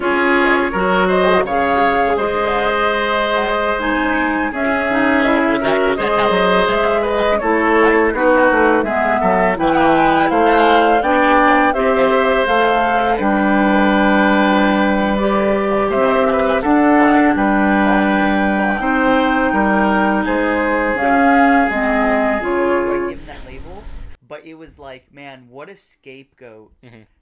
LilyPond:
<<
  \new Staff \with { instrumentName = "flute" } { \time 4/4 \tempo 4 = 83 cis''4. dis''8 f''4 dis''4~ | dis''4~ dis''16 gis''4 e''4.~ e''16~ | e''16 dis''4 e''8 dis''8 cis''4 b'8.~ | b'16 e''4 g''4 f''4 g''8.~ |
g''16 e''4 f''4 g''4.~ g''16~ | g''4 d''4 e''4 fis''4 | g''1 | c''4 f''4 dis''4 cis''4 | }
  \new Staff \with { instrumentName = "oboe" } { \time 4/4 gis'4 ais'8 c''8 cis''4 c''4~ | c''2~ c''16 gis'4. ais'16~ | ais'16 c''4. b'8 a'4 fis'8.~ | fis'16 gis'8 a'8 b'4 c''4 d''8.~ |
d''16 c''2 b'4.~ b'16~ | b'2 c''8 b'8 a'4 | b'2 c''4 ais'4 | gis'1 | }
  \new Staff \with { instrumentName = "clarinet" } { \time 4/4 f'4 fis'4 gis'2~ | gis'4~ gis'16 dis'4 cis'8 dis'8 e'8 fis'16~ | fis'16 gis'2 e'4 dis'8.~ | dis'16 b4 e'2 d'8.~ |
d'16 g'4 a'4 d'4.~ d'16~ | d'4 g'2 d'4~ | d'2 dis'2~ | dis'4 cis'4 c'4 f'4 | }
  \new Staff \with { instrumentName = "bassoon" } { \time 4/4 cis'4 fis4 cis4 gis4~ | gis2~ gis16 cis'4.~ cis'16~ | cis'16 gis8 fis8 gis4 a4 b8 a16~ | a16 gis8 fis8 e4 a4 b8.~ |
b16 c'4 a4 g4.~ g16~ | g2 c'4 d'4 | g2 c'4 g4 | gis4 cis'4 gis4 cis4 | }
>>